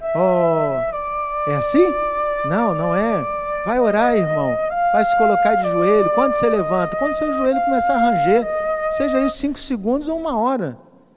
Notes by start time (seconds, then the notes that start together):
0.00 E5
0.92 D5
3.76 D#5
4.69 F5
5.62 D5
6.54 D#5
7.50 F5
8.41 D#5